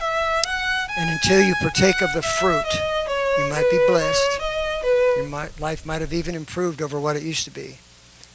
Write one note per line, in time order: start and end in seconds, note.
0.00 0.44 E5
0.44 0.88 F#5
0.88 1.73 G#5
1.73 2.18 F#5
2.22 2.64 E5
2.64 3.07 D#5
3.07 3.51 C#5
3.55 3.98 B4
3.98 4.39 C#5
4.39 4.82 D#5
4.82 5.27 B4